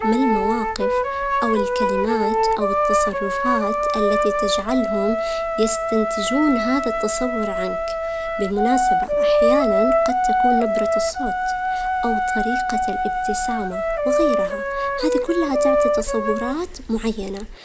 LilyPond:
\new Staff \with { instrumentName = "flute" } { \time 4/4 \tempo 4 = 116 a'4. b'8 cis''4 b'4 | a'4 d''4 cis''4 d''4~ | d''4 e''2.~ | e''1~ |
e''8 fis''4 d''4 e''4 fis''8~ | fis''8 e''4 fis''2~ fis''8~ | fis''2~ fis''8 e''8 d''4 | cis''4 b'8 cis''8 d''4 cis''4 | }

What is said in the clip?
ما المواقف أو الكلمات أو التصرفات التي تجعلهم يستنتجون هذا التصور عنك. بالمناسبة أحيانا قد تكون نبرة الصوت أو طريقة الابتسامة وغيرها. هذه كلها تعطي تصورات معينة.